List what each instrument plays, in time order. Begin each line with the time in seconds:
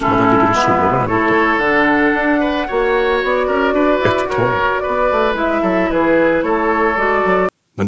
0.00 bassoon A3, clarinet C#4, oboe E4, flute A4
0.52 bassoon G#3, clarinet B3, flute B4
1.06 bassoon A3, clarinet E4, oboe A4, flute C#5
1.58 bassoon D3, clarinet D4, flute F#5
2.14 bassoon D4
2.40 oboe B4
2.67 bassoon A#3, clarinet F#4, oboe C#5
3.23 bassoon B3, flute D5
3.46 bassoon C#4, oboe A#4
3.73 bassoon D4, oboe B4
4.00 bassoon E4
4.26 bassoon F#4, oboe A#4, flute C#5
4.79 oboe B4, flute D5
4.87 bassoon B3
5.11 bassoon A3
5.34 bassoon G#3, clarinet E4, flute E5
5.61 bassoon F#3, oboe A4
5.90 bassoon E3, oboe G#4, flute B4
6.42 bassoon A3, oboe A4, flute C#5
6.96 bassoon G#3, clarinet F#4, flute D5
7.24 bassoon F#3